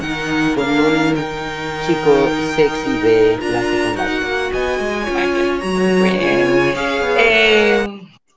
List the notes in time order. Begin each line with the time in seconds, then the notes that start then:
0.00 D#3 D#4 A#4 F#5
0.57 A#3 D4 F5
1.15 D#3 D#4 G5
2.82 D#4
3.39 D4 F4 A#5
3.94 D#4 F#4 F#5
4.22 A#3
4.51 B3 D#5 G#5
4.79 G#3
5.04 C#4 F4 C#5
5.60 F#3 F#4 A#5
6.18 C#3 F4 G#5
6.75 C#4 G#4 F5
7.00 B3
7.31 A#3 A#4 F#5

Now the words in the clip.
con un chico sexy de la secundaria. Ok, muy bien. Eh,